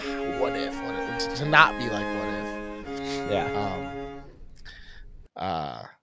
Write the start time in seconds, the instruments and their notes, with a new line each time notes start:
0.00 cello C#4, viola C#4, violin G#4 F5
0.71 cello A#3, violin A#4 G5
1.41 cello G#3, viola D#4, violin C5 G#5
2.84 cello C#3, viola C#4, violin G#4 F5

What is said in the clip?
what if, what if, to not be like, what if. Yeah. Um. Uh.